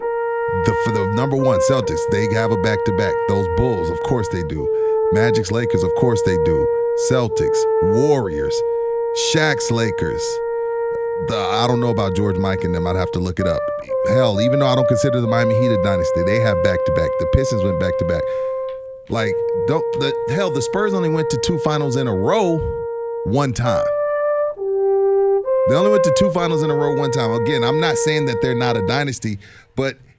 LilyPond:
\new Staff \with { instrumentName = "horn" } { \time 4/4 \tempo 4 = 66 ais'4. c''8 ais'2~ | ais'4 a'4 ais'2 | a'4 ais'2.~ | ais'2~ ais'8. d''8 c''8 d''16~ |
d''8. c''2.~ c''16~ | c''4 ais'2.~ | ais'2 d''4 g'4 | c''4 ais'2. | }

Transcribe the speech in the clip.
The for the number one Celtics, they have a back to back. Those Bulls, of course they do. Magic's Lakers, of course they do. Celtics, Warriors, Shaq's Lakers. The I don't know about George Mike and them. I'd have to look it up. Hell, even though I don't consider the Miami Heat a dynasty, they have back to back. The Pistons went back to back. Like don't the hell the Spurs only went to two finals in a row one time. They only went to two finals in a row one time. Again, I'm not saying that they're not a dynasty, but